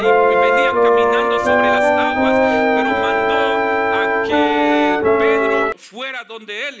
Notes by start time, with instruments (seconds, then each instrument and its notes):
0.00 tuba A3, trombone F4, horn C5, trumpet F5
0.71 tuba A#3, horn A#4, trumpet D5
1.42 tuba B3, horn D5, trumpet G5
1.81 trombone D4
2.14 tuba C4, trombone D#4, horn C5
2.50 horn A#4
2.86 tuba C#4, trombone E4, horn A4
4.29 tuba D4, trombone D4, trumpet F#5
5.00 tuba A3, trombone C#4, trumpet E5
5.37 horn G4